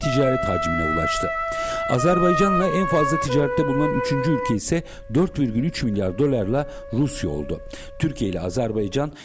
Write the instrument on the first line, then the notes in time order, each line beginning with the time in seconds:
flute
0.01 E5
1.96 D#5
2.61 C#5
3.27 B4
4.56 C#5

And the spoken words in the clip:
ticaret hacmine ulaştı. Azerbaycan'la en fazla ticarette bulunan 3. ülke ise 4,3 milyar dolarla Rusya oldu. Türkiye ile Azerbaycan